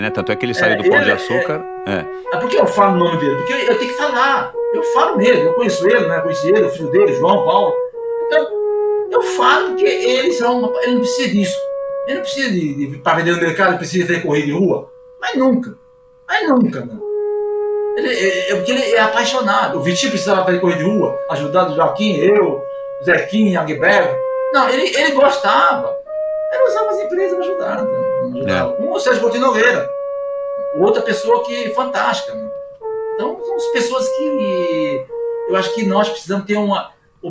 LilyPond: \new Staff \with { instrumentName = "horn" } { \time 4/4 \tempo 4 = 53 fis'2 b'2 | ais'8 b'8 cis''4 b'4 ais'8 gis'8 | fis'4 b'4 cis''4 b'4~ | b'2. gis'4 |
cis''1~ | cis''4 c''4 cis''4 dis''4 | cis''8 c''8 cis''2.~ | cis''4 a'8 ais'8 c''4 ais'4 | }